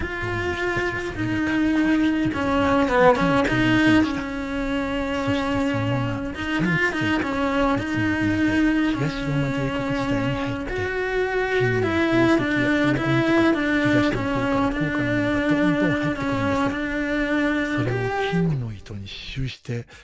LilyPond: \new Staff \with { instrumentName = "cello" } { \time 4/4 \tempo 4 = 104 f'2 dis'2 | cis'4 b8 cis'8 dis'4 cis'4~ | cis'2. dis'8 f'8 | dis'8 cis'4 dis'2 cis'8~ |
cis'2~ cis'8 fis'4.~ | fis'8 e'4 d'4 e'4 d'8~ | d'8 cis'4 d'2~ d'8 | cis'4 d'2 g'4 | }